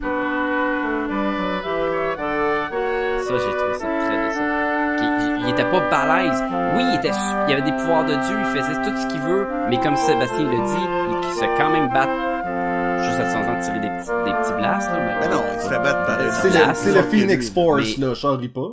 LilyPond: <<
  \new Staff \with { instrumentName = "flute" } { \time 4/4 \tempo 4 = 111 b'2 d''4 e''4 | fis''2 d''4 e''4 | fis''2 d''4 e''4 | f''4 d''4 e''2~ |
e''4. f''8 g''4 a''4~ | a''4 g''4. f''4.~ | f''2 d''2 | c''8 d''16 dis''16 d''4 c''8 ais'4. | }
  \new Staff \with { instrumentName = "oboe" } { \time 4/4 fis'2 b'4. cis''8 | d''4 cis''4 b'4 a'4~ | a'2 g'2 | a'4 g'2.~ |
g'2 c''4. ais'8 | c''8 d''16 e''16 d''4 c''4 a'4~ | a'2 f'4 g'4~ | g'4 f'2. | }
  \new Staff \with { instrumentName = "clarinet" } { \time 4/4 d'2. g'4 | a'4 fis'2 e'4 | d'2. c'4~ | c'4 b4 c'2~ |
c'4. d'8 e'4 f'4~ | f'2 e'4 c'4~ | c'2 ais2~ | ais2 a4 d'4 | }
  \new Staff \with { instrumentName = "bassoon" } { \time 4/4 b4. a8 g8 fis8 e4 | d4 ais4 b4 cis'4 | d'2 b4 c'4 | f4 g4 c2~ |
c4 c'4. ais8 a8 g8 | f4 ais4 c'4 f4~ | f2 ais8 a8 g8 f8 | dis4 f2 ais,4 | }
>>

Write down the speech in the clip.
Et voilà. Ça, j'ai trouvé ça très décevant. Il, il était pas balèze. Oui, il était, il avait des pouvoirs de Dieu, il faisait tout ce qu'il veut, mais comme Sébastien le dit, il, il se fait quand même battre juste à temps en tirer des petits, des petits blasts, là. Ben, Mais oui, non, il se pas- fait battre par C'est le, Phoenix lui, Force, là, charrie pas.